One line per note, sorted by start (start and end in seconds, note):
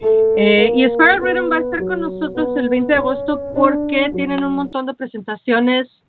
0.01 0.57 A3
0.57 1.16 A#3
1.21 1.78 B3
1.78 2.35 F#3
2.35 2.94 B3
2.95 3.54 C#4
3.55 4.12 D4
4.12 4.71 F#3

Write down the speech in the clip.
Eh, y Spiral Rhythm va a estar con nosotros el 20 de agosto porque tienen un montón de presentaciones